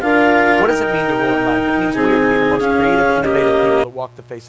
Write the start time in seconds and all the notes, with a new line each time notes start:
0.00 D4 F4 A#4 F5
0.65 D#4 G5
1.93 C4 G#4 G#5
2.59 C#4 F5
3.22 A#3 G4 D#5